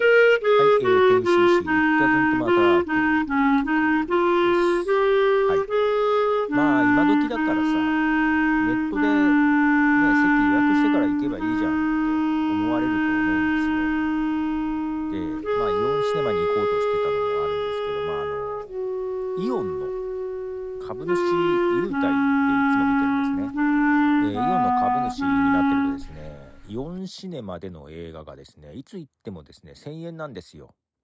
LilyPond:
\new Staff \with { instrumentName = "clarinet" } { \time 4/4 \tempo 4 = 74 ais'8 gis'8 fis'8 f'8 dis'4 f'8 dis'8 | cis'8 dis'8 f'4 g'4 gis'4 | d'4 dis'2 d'4~ | d'2 dis'2~ |
dis'2. gis'4~ | gis'2. fis'4~ | fis'2 f'4 cis'4~ | cis'4 d'4 b4 cis'4 | }